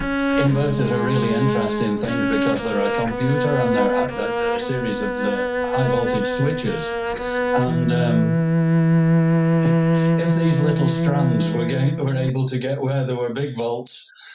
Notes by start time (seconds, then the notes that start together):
0.00 C#4
0.50 G#3
2.08 C#4
2.57 A#3
3.09 B3
4.09 A#3
4.60 B3
6.65 A#3
7.17 B3
7.67 E3